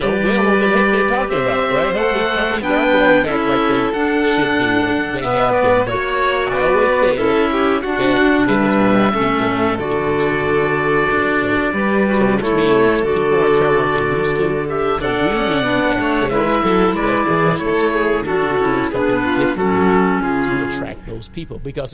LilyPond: <<
  \new Staff \with { instrumentName = "oboe" } { \time 4/4 \tempo 4 = 92 d''2 e''4 fis''4 | g''4 e''4 fis''2 | e''8 d''8 cis''4 d''4 e''4 | fis''4 e''2 d''4~ |
d''2. cis''4 | d''2~ d''8 e''8 fis''4~ | fis''4 e''4 d''4 cis''4 | a'4 b'4 a'4 gis'4 | }
  \new Staff \with { instrumentName = "violin" } { \time 4/4 b'2 c''2 | b'4 a'2. | b'4 cis''4 b'4 a'8 g'8 | fis'4 b'4 a'2~ |
a'2 b'4 a'4~ | a'2. d''4~ | d''8 cis''8 b'8 a'8 b'8 gis'8 a'8 gis'8 | fis'4 gis'8 f'8 fis'4 f'4 | }
  \new Staff \with { instrumentName = "clarinet" } { \time 4/4 g'2. a'4 | d'4 e'4 d'2 | b4 fis'2 e'4 | d'2 cis'4 fis'4~ |
fis'2 g'8 fis'8 e'4 | fis'2~ fis'8 g'8 a'4 | d'4 e'2. | fis'8 e'8 d'4 cis'2 | }
  \new Staff \with { instrumentName = "cello" } { \time 4/4 g2 c'4 a4 | b4 cis'4 d'2 | b4 ais4 b4 cis'4 | d'4 g4 a4 d4~ |
d4 d'4 g4 a4 | d2. d'8 cis'8 | b8 a8 gis8 fis8 gis8 e8 a4 | d'8 cis'8 b4 fis4 cis4 | }
>>